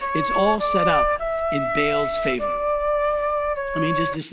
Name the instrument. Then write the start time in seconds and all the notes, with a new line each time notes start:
flute
0.00 C#5
0.58 D5
1.19 E5
2.38 D5
3.55 C#5